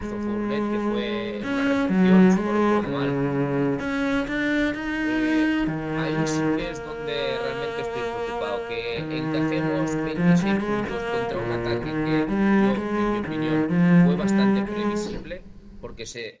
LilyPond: \new Staff \with { instrumentName = "cello" } { \time 4/4 \tempo 4 = 127 gis2. cis'4 | fis4 gis4 cis2 | cis'4 d'4 dis'2 | dis2 ais2~ |
ais2. dis4~ | dis4. f8 g8 gis8 ais4 | ais,4 dis4 g4 gis4 | dis4 f4 g4 gis4 | }